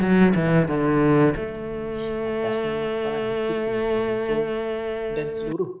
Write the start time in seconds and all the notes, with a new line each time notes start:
0.00 F#3
0.34 E3
0.68 D3
1.35 A3